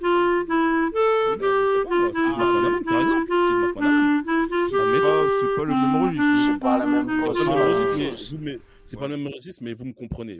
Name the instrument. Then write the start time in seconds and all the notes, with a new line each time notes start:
clarinet
0.00 F4
0.46 E4
0.91 A4
1.39 G4
1.87 F4
2.11 E4
2.35 F4
2.83 E4
3.26 F4
3.78 D4
4.23 E4
4.49 F4
4.70 G4
5.65 C4
6.15 D4
6.59 C4
6.81 D4
7.04 D#4
7.32 F4
7.52 G4